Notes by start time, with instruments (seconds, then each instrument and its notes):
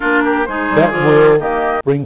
0.00 bassoon A#3, clarinet D4, oboe F4, flute A#4
0.24 oboe G4
0.45 bassoon G#3, clarinet D#4, oboe G#4, flute C5
0.69 bassoon G3
0.90 bassoon F3, clarinet F4, flute D5
1.39 bassoon D#3, clarinet A#3, oboe G4, flute D#5